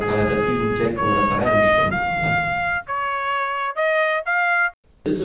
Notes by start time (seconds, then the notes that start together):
0.00 G#4
0.96 C#5
1.44 D#5
1.90 F5
2.86 C#5
3.75 D#5
4.25 F5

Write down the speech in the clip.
karitativen Zwecken oder Vereinen spenden. Ja. Also